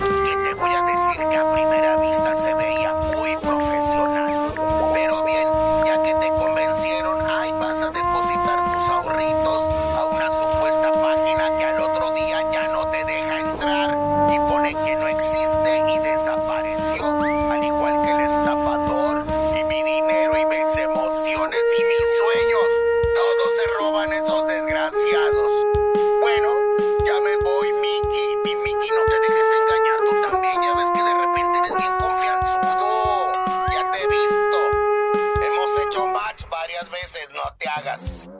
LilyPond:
\new Staff \with { instrumentName = "trombone" } { \time 4/4 \tempo 4 = 53 g'8 f'8 dis'2 d'4 | dis'2. f'4 | dis'1 | d'4 dis'2 d'4~ |
d'4 dis'2 ais'4~ | ais'4 dis'4 gis'2~ | gis'4. a'4 gis'16 fis'16 f'4 | fis'2 gis'4.~ gis'16 fis'16 | }